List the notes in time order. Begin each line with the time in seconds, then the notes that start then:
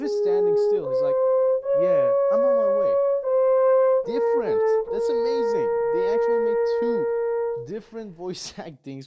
0.00 G#4
0.83 C5
1.62 C#5
3.23 C5
4.04 A#4
4.44 A4
4.87 A#4